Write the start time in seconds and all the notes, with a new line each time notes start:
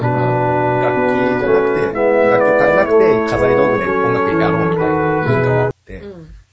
0.00 B2 D4 F#4 B4
0.94 B3
1.45 A3 C#4
1.91 G#3 B3 E4 E5
2.39 D5
2.85 A3 C#5
3.34 G#3 B3
3.82 F#3 C#4 A4
4.29 E3
4.76 D#3 F#4 B4
5.25 B2 E4 G#4
5.46 D#4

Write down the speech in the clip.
うん、あの、楽器じゃなくて、楽器を変えなくて、家財道具で音楽やろうみたいな文化があって、うん、